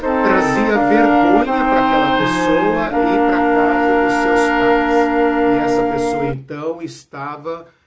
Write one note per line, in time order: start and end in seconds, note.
0.00 0.73 C4
0.00 0.72 D#4
0.00 0.73 A4
0.00 0.34 C5
0.34 0.53 A#4
0.54 0.72 C5
0.72 1.46 D4
0.72 1.45 A#4
0.72 1.45 F5
1.45 2.18 C4
1.45 2.88 D#4
1.45 2.90 C5
1.45 2.17 G5
2.17 2.90 F3
2.17 2.90 G#5
2.88 6.33 A#3
2.88 6.31 D4
2.88 6.33 A#4
2.88 6.33 F5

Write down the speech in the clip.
trazia vergonha para aquela pessoa e para a casa dos seus pais. E essa pessoa então estava